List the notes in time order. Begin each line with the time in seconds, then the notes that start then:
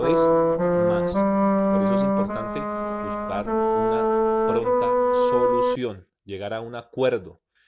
0.00 E3
0.57 F3
1.13 G3
2.27 G#3
3.45 A3
4.63 B3